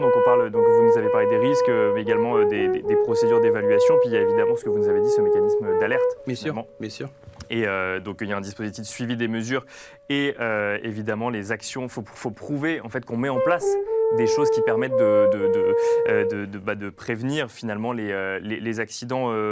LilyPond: \new Staff \with { instrumentName = "horn" } { \time 4/4 \tempo 4 = 117 b'4 ais'4 b'2 | ais'8 gis'8 fis'8 gis'8 ais'4 b'4 | ais'4 gis'2 a'8 b'8 | cis''1~ |
cis''1~ | cis''1~ | cis''2 c''8 g'8 a'4~ | a'4 c''4 ais'2 | }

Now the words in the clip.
Donc, on parle, donc vous nous avez parlé des risques, mais également des, des, procédures d'évaluation. Puis, il y a évidemment ce que vous nous avez dit, ce mécanisme d'alerte. Bien sûr, bien sûr. Et donc, il y a un dispositif de suivi des mesures et et euh, évidemment les actions. Il faut, prouver en fait qu'on met en place des choses qui permettent de, euh, bah, prévenir finalement les, euh, les accidents